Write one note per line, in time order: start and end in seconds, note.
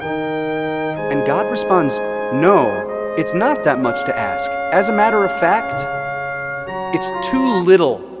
0.00 0.96 D#3
0.00 2.86 D#4
0.00 0.95 A#4
0.00 0.95 G5
0.95 3.81 G#3
0.95 3.77 C5
0.95 2.86 G#5
2.86 6.66 G#4
2.86 3.83 D#5
3.77 5.71 C#4
3.77 7.58 C#5
3.77 6.67 F5
5.72 6.67 C#3
6.66 7.62 F#3
6.66 7.13 F#4
6.66 7.62 A#5
7.13 7.61 F4